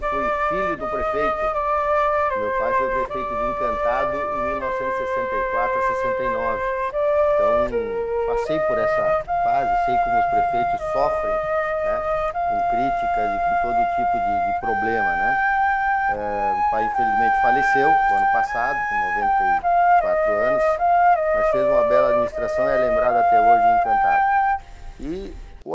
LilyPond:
\new Staff \with { instrumentName = "flute" } { \time 4/4 \tempo 4 = 78 d''4 dis''4 d''4 c''4 | d''2 c''2~ | c''4 d''4 ais'4 dis''4 | f''2 dis''2 |
f''2. g''4~ | g''4 gis''4 g''2 | gis''4 g''8 f''8 dis''4 f''8 dis''8 | d''4 dis''4 f''4 g''4 | }